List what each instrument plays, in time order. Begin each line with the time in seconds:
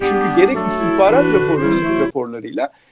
0.00 tuba G3, clarinet B3, viola D4, trumpet G4
0.52 tuba F#3, clarinet A3, trumpet A4
0.79 viola E4
1.04 tuba E3, clarinet D4, trumpet B4
1.10 viola F#4
1.35 tuba D3
1.56 tuba E3, clarinet G3, viola E4, trumpet C5
1.81 tuba F#3, clarinet A3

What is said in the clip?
Çünkü gerek istihbarat raporu, raporlarıyla,